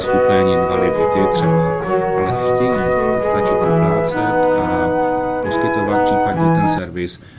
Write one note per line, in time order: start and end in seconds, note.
0.00 0.69 B3
0.00 0.93 F#4
0.00 1.84 B4
0.00 1.35 D#5
0.69 0.92 A#3
0.92 1.14 G#3
0.92 1.83 G#4
1.15 1.35 F#3
1.35 1.80 E3
1.35 2.30 C#5
1.84 2.27 F#3
1.84 3.20 F#4
1.84 2.28 A#4
2.27 2.72 B2
2.27 6.78 B4
2.27 3.64 D#5
2.75 2.96 B3
2.96 3.19 A3
3.20 3.41 G#3
3.20 4.09 G#4
3.41 3.63 F#3
3.64 4.08 E3
3.64 4.09 E5
4.08 5.42 B3
4.08 5.45 D#4
4.08 5.43 F#5
5.42 5.87 G#3
5.42 5.87 E4
5.42 5.88 G#5
5.87 6.33 B3
5.87 6.33 D#4
5.87 6.34 F#5
6.34 6.78 E3
6.34 6.56 E4
6.34 6.78 G#5
6.58 6.78 D#4